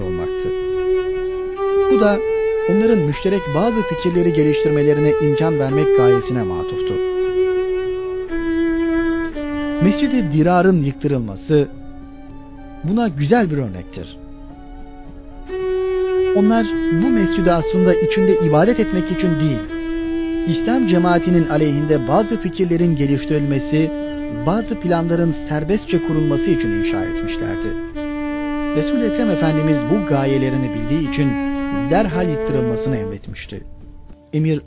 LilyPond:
\new Staff \with { instrumentName = "viola" } { \time 4/4 \tempo 4 = 58 fis'4. g'8 a'4 b'4 | a'4. g'8 fis'2 | e'4 d'4 cis'2~ | cis'2. fis'4 |
e'4 a'4 dis'4 e'4~ | e'2 d'2~ | d'4 e'2 d'4~ | d'2 cis'4 a4 | }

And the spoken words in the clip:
olmaktı. Bu da onların müşterek bazı fikirleri geliştirmelerine imkan vermek gayesine matuftu. Mescid-i Dirar'ın yıktırılması buna güzel bir örnektir. Onlar bu mescidi aslında içinde ibadet etmek için değil, İslam cemaatinin aleyhinde bazı fikirlerin geliştirilmesi, bazı planların serbestçe kurulması için inşa etmişlerdi. Resul-i Ekrem Efendimiz bu gayelerini bildiği için derhal yıktırılmasını emretmişti. Emir